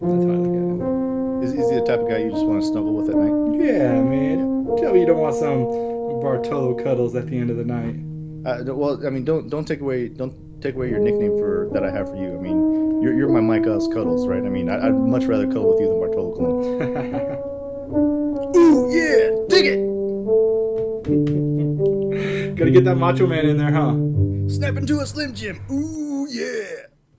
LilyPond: \new Staff \with { instrumentName = "tuba" } { \time 4/4 \tempo 4 = 77 f4 c'4 ais4 dis'4 | d'4 c'4 ais2~ | ais4 dis2.~ | dis2 gis4 cis'4 |
dis'4 e'4 b4 c'4 | a4 b4 cis'4 d'8 cis'8 | b8 a8 g4 a4 d4 | g4 c4 d4 g,4 | }